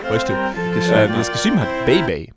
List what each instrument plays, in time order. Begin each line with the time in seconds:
0.00 cello A3 C4, violin C5, clarinet F5
0.26 cello G3, violin A#4, clarinet G5
0.52 cello F3 F4, violin A4, clarinet A5
1.06 cello A#3, violin D5, clarinet G5
1.58 cello C4 E4, violin C5
1.85 violin A#4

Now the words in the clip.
Weißt du, äh, wie es geschrieben hat. Bay Bay.